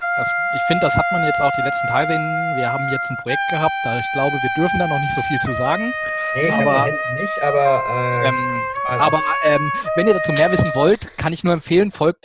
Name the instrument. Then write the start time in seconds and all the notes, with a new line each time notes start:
trumpet
0.00 F5
3.27 G5
5.45 D#5
7.65 C5
8.73 C#5
9.84 D#5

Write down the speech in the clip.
das, ich finde, das hat man jetzt auch die letzten Tage sehen. Wir haben jetzt ein Projekt gehabt, da ich glaube, wir dürfen da noch nicht so viel zu sagen. Nee, ich aber, jetzt nicht, aber. Äh, ähm, also. Aber ähm, wenn ihr dazu mehr wissen wollt, kann ich nur empfehlen, folgt